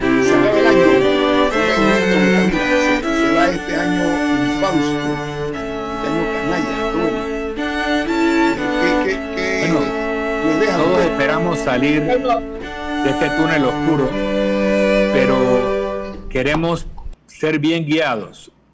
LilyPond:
<<
  \new Staff \with { instrumentName = "violin" } { \time 4/4 \tempo 4 = 119 g'4 c''4 d''4 e''4 | fis''4 g''4 e''4 fis''4~ | fis''2. e''4~ | e''2. fis''4 |
a''4 fis''4 e''2~ | e''1~ | e''4 fis''2. | d''1 | }
  \new Staff \with { instrumentName = "violin" } { \time 4/4 e'8 f'8 g'2 c''4~ | c''4 b'4 a'2~ | a'1~ | a'1~ |
a'1~ | a'1~ | a'1 | b'1 | }
  \new Staff \with { instrumentName = "viola" } { \time 4/4 c'8 d'8 e'4 d'4 a'4~ | a'4 d'4 e'4 d'4~ | d'2. cis'4~ | cis'2. d'4 |
e'4 d'4 cis'2~ | cis'1~ | cis'4 d'2.~ | d'2 g'2 | }
  \new Staff \with { instrumentName = "cello" } { \time 4/4 c4 c'4 b4 a8 g8 | fis4 b4 cis'4 d'4~ | d'4 d2 a4~ | a2. d'4 |
cis'4 b4 a2~ | a1~ | a4 d'2 d4 | g1 | }
>>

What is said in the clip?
se acaba el año, Rubén, Milton y Camila. Se, se va este año infausto, este año canalla, cruel. Eh, ¿Qué, qué, qué Bueno, les deja Todos esperamos salir de este túnel oscuro, pero queremos ser bien guiados.